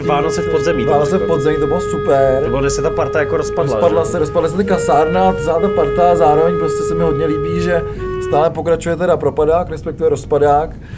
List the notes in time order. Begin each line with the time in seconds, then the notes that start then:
0.00 G#4
4.61 A#4
5.55 G#4
7.95 F#4